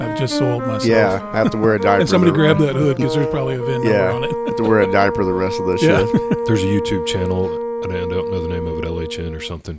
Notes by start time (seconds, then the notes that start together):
0.00 D#4
0.29 D4
0.57 C4
0.89 A#3
1.17 G#3
1.77 A#3
2.07 G#3
2.36 G3
2.70 F3
2.97 D#3
3.58 A#3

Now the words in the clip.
I've just soiled myself. yeah, I have to wear a diaper. And somebody the- grab that hood because there's probably a VIN number on it. I have to wear a diaper the rest of the Yeah. shift. There's a YouTube channel. I don't don't know the name of it, LHN or something,